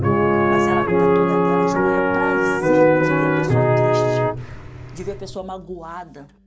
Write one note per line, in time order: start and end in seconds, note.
0.00 0.86 C#3
0.00 0.87 G#3
0.00 0.87 F4
0.00 0.87 C#5
0.86 1.73 F3
0.86 2.61 C#4
0.86 1.74 G#4
0.86 1.72 G#4
1.72 2.60 F#3
1.72 4.33 F#4
1.72 2.61 A#4
2.60 3.47 D#3
2.60 3.04 B3
2.60 3.48 B4
3.05 3.48 C#4
3.48 4.35 B2
3.48 4.36 D#4
3.48 4.36 G#4